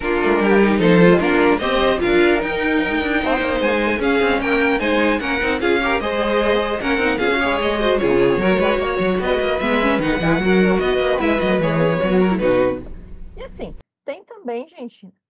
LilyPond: <<
  \new Staff \with { instrumentName = "violin" } { \time 4/4 \tempo 4 = 150 ais'2 c''4 ais'4 | dis''4 f''4 g''2~ | g''4 gis''4 f''4 g''4 | gis''4 fis''4 f''4 dis''4~ |
dis''4 fis''4 f''4 dis''4 | cis''2. dis''4 | e''4 fis''2 dis''4 | e''8 dis''8 cis''2 b'4 | }
  \new Staff \with { instrumentName = "violin" } { \time 4/4 f'4 g'4 a'4 f'4 | c''4 ais'2. | c''2 gis'4 ais'4 | c''4 ais'4 gis'8 ais'8 c''4~ |
c''4 ais'4 gis'8 cis''4 c''8 | gis'4 ais'8 b'8 cis''4 b'4~ | b'2 ais'4 b'4~ | b'2~ b'8 ais'8 fis'4 | }
  \new Staff \with { instrumentName = "viola" } { \time 4/4 d'4. dis'4 f'8 d'4 | g'4 f'4 dis'2~ | dis'2 cis'2 | dis'4 cis'8 dis'8 f'8 g'8 gis'4~ |
gis'4 cis'8 dis'8 f'16 fis'16 gis'4 fis'8 | f'4 fis'2. | b8 cis'8 dis'8 e'8 fis'2 | e'8 fis'8 gis'4 fis'8. e'16 dis'4 | }
  \new Staff \with { instrumentName = "cello" } { \time 4/4 ais8 a8 g4 f4 ais4 | c'4 d'4 dis'4. d'8 | c'8 ais8 gis4 cis'8 c'8 ais4 | gis4 ais8 c'8 cis'4 gis4~ |
gis4 ais8 c'8 cis'4 gis4 | cis4 fis8 gis8 ais8 fis8 b8 ais8 | gis4 dis8 e8 fis4 b8 ais8 | gis8 fis8 e4 fis4 b,4 | }
>>